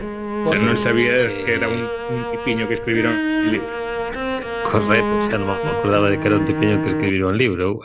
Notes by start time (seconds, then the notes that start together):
0.00 G#3
1.16 A#3
2.94 D#4
3.53 A#3
4.14 C4
4.41 A#3
4.71 G#3
5.32 A#3
5.94 D#3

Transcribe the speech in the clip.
Pois, xa non sabías eh... que era eh. un, un tipiño que escribira un libro. Correcto, xa non me mm. acordaba de que era un tipiño que escribira un libro.